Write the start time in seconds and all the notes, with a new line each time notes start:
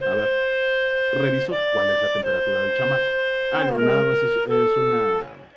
0.00 C5
1.50 D5
2.23 C5
3.75 A#4
4.48 A4